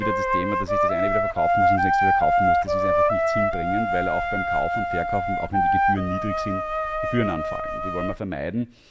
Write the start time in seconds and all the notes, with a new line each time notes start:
0.00 C5
0.67 D5
0.88 E5
1.35 F5
1.77 G5
2.20 F5
2.67 D5
3.09 E5
3.51 F5
5.52 G5
5.95 D#5